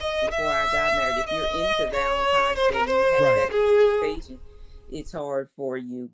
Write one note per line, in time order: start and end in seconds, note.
0.00 0.31 D#5
0.31 1.26 E5
1.26 1.90 D#5
1.93 2.55 C#5
2.55 2.71 C5
2.72 2.86 A#4
2.86 3.50 C5
3.51 4.15 G#4